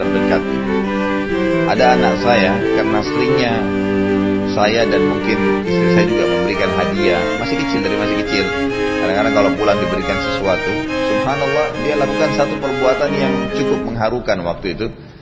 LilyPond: <<
  \new Staff \with { instrumentName = "violin" } { \time 4/4 \tempo 4 = 138 g'4. a'8 b'4 c''4 | d''8 c''8 b'4 a'8 b'16 c''16 a'4 | g'2. a'4 | ais'4 c''4 d''4 dis''4 |
f''2 dis''4 f''4 | gis''4 f''4 dis''4 f''4 | g''4 gis''4 g''4 gis''4~ | gis''4 f''4 dis''2 | }
  \new Staff \with { instrumentName = "violin" } { \time 4/4 d'4 e'8 fis'8 g'2 | a'4 g'2 fis'4 | d'2. fis'4 | g'4 a'4 ais'2 |
c''4 ais'4. gis'4.~ | gis'2 c''4 cis''8 c''8 | ais'4 c''4 cis''4 c''4~ | c''4 gis'4 ais'4 gis'4 | }
  \new Staff \with { instrumentName = "viola" } { \time 4/4 b4 c'4 d'4 e'4 | d'2 e'4 d'8 c'8 | b2. d'4~ | d'4 f'2 g'4 |
f'8 dis'8 cis'4 dis'4 cis'4 | dis'4 cis'4 gis'2 | dis'2 ais'4 dis'4~ | dis'4 cis'2 c'4 | }
  \new Staff \with { instrumentName = "cello" } { \time 4/4 g,4 g2 fis8 e8 | fis4 g4 c4 d4 | g,2. d4 | g4 f4 ais4 a8 g8 |
a4 ais4 c'4 cis'4 | c'4 cis'4 gis4 cis'4 | dis'4 c'4 ais4 gis4~ | gis4 cis'4 g4 gis4 | }
>>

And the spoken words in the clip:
terdekat gitu. Ada anak saya karena seringnya saya dan mungkin istri saya juga memberikan hadiah masih kecil dari masih kecil. Kadang-kadang kalau pulang diberikan sesuatu, subhanallah dia lakukan satu perbuatan yang cukup mengharukan waktu itu.